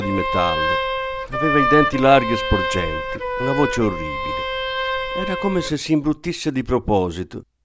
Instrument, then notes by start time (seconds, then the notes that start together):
oboe
0.00 C5
1.31 D5
1.92 C5
3.19 B4
3.80 C5